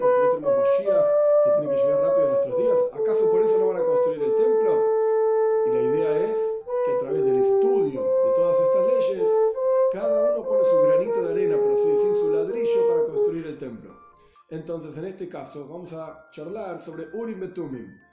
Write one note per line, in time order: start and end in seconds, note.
0.00 0.41 B4
0.42 0.84 C#5
0.84 1.65 D5
1.65 2.48 C#5
2.49 2.90 B4
2.95 3.75 A4
3.75 4.16 B4
4.16 6.66 A4
6.66 7.06 B4
7.06 7.90 G4
7.94 9.16 C5
9.16 9.54 A4
9.54 9.96 C5
9.99 10.41 D5
10.43 11.05 C5
11.05 11.23 A#4
11.23 12.48 G#4
12.49 13.11 A#4
13.12 13.33 G#4